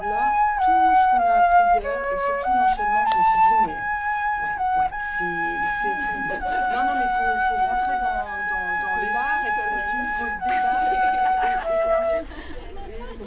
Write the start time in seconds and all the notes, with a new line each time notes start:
0.00 G#5
0.58 F#5
1.18 F5
1.83 C#5
2.43 F#5
2.76 G#5
3.05 A5
3.67 G#5
4.57 F#5
4.91 G#5
6.40 F#5
8.25 G#5
10.39 F#5
11.62 E5